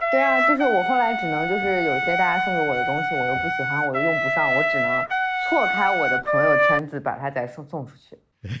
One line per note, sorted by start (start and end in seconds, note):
0.00 0.57 E5
0.59 3.93 F#5
3.93 5.06 E5
5.10 6.23 F#5
6.25 6.79 D5